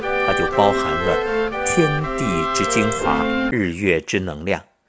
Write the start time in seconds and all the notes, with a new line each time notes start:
0.00 B3 G4 D5 G5
0.51 C4 C5 E5
1.00 B3 A4
1.25 A3 F5
1.49 B3 G4 D5 G5
2.00 C4 C5 E5
2.63 A#3
3.02 A3 C4 F5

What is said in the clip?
它就包含了天地之精华、日月之能量。